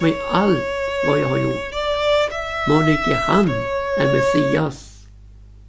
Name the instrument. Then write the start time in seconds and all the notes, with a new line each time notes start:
violin
0.00 C#5
1.72 D5
2.30 E5
3.47 C#5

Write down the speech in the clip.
mig allt vad jag har gjort. Må icke han är Messias.